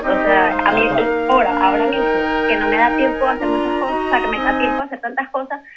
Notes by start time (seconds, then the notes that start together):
0.00 C4 D#4 G4 D#5
0.25 A#3
0.49 G#3 C5 F5
0.98 A#3 A#4
1.45 D4
1.91 D#3 G5
1.97 D#4
2.89 D#4
3.12 G#5
3.37 D4 F4 A#5
3.86 D#4 F#4 D#5
4.34 C4 D#4 G#5